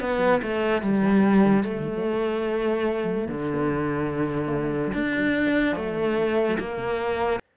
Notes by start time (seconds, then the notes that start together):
0.00 B3
0.42 A3
0.82 G3
1.63 A3
3.28 D3
4.93 D4
5.75 A3
6.59 A#3